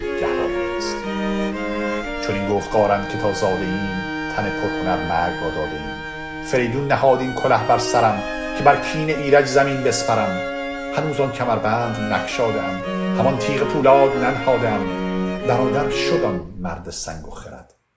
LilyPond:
<<
  \new Staff \with { instrumentName = "violin" } { \time 4/4 \tempo 4 = 117 cis''2 dis''4 f''4~ | f''4 g''2.~ | g''1~ | g''4.~ g''16 fis''4 ais''4 gis''16~ |
gis''4.~ gis''16 f''2~ f''16~ | f''2. fis''4 | f''4 dis''2 f''4~ | f''4 dis''2 cis''4 | }
  \new Staff \with { instrumentName = "violin" } { \time 4/4 gis'4 ais'2 c''4 | ais'1~ | ais'1~ | ais'2~ ais'8. dis''4~ dis''16~ |
dis''4.~ dis''16 cis''2~ cis''16~ | cis''2. dis''4 | cis''2 c''8 ais'8 gis'4 | ais'2 gis'2 | }
  \new Staff \with { instrumentName = "viola" } { \time 4/4 f'2 dis'2 | d'4 dis'2.~ | dis'1~ | dis'2~ dis'8. fis'4 dis'16~ |
dis'4.~ dis'16 gis'2~ gis'16~ | gis'1~ | gis'4 ais'4 gis'8 fis'8 f'8 dis'8 | cis'2 c'4 f'4 | }
  \new Staff \with { instrumentName = "cello" } { \time 4/4 cis'8 c'8 ais8 gis8 g4 gis4 | ais4 dis2.~ | dis1~ | dis2~ dis8. dis'4 c'16~ |
c'4.~ c'16 cis'2~ cis'16~ | cis'2. c'4 | cis'4 fis4 gis4 cis'8 c'8 | ais8 gis8 fis4 gis4 cis4 | }
>>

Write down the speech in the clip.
گهواره نیست. چون این گفت قارن که تا زاده ایم تن پرهنر مرگ را داده ایم فریدون نهاد این کله بر سرم که بر کین ایرج زمین بسپرم. هنوز آن کمربند نگشاده ام همان تیغ پولاد ننهاده ام برادر شد آن مرد سنگ و خرد.